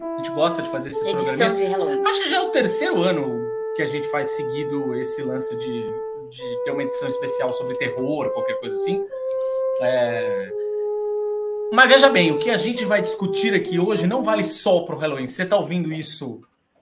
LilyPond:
\new Staff \with { instrumentName = "horn" } { \time 4/4 \tempo 4 = 132 e'2 a'4 g'4~ | g'4 a'2.~ | a'1~ | a'2 b'2~ |
b'2 c''4 g'4 | c''2 b'4 gis'4~ | gis'2 a'2 | b'8 a'8 g'4 fis'8 e'8 dis'4 | }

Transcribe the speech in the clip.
A gente gosta de fazer esses Edição programas. de Halloween. Acho que já é o terceiro ano que a gente faz seguido esse lance de, de ter uma edição especial sobre terror, qualquer coisa assim. É... Mas veja bem, o que a gente vai discutir aqui hoje não vale só para o Halloween. Você está ouvindo isso